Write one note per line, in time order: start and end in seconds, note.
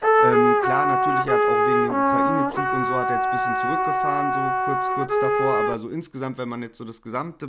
0.02 0.32 A4
0.32 0.62 G#4
0.62 1.26 F#4
1.27 1.90 G#4
1.90 2.54 C#4
2.55 5.09 F#4
5.09 5.73 G#4